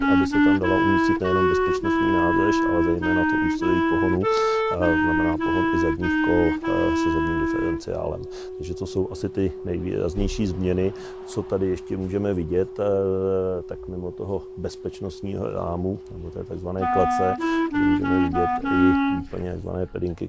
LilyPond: \new Staff \with { instrumentName = "clarinet" } { \time 4/4 \tempo 4 = 100 cis'8 d'8 e'4 fis'4 e'4~ | e'4 dis'4 e'4 a'4 | dis'4 e'4 dis'4 e'4~ | e'4 fis'2.~ |
fis'1~ | fis'1~ | fis'1 | b4 e'8 d'8 cis'8 b8 cis'4 | }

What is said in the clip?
tak, aby se tam dala umístit nejenom bezpečnostní nádrž, ale zejména to ústrojí pohonu, znamená pohon i zadních kol se zadním diferenciálem. Takže to jsou asi ty nejvýraznější změny, co tady ještě můžeme vidět, tak mimo toho bezpečnostního rámu, nebo té takzvané klece, tady můžeme vidět i výplně takzvané pedinky,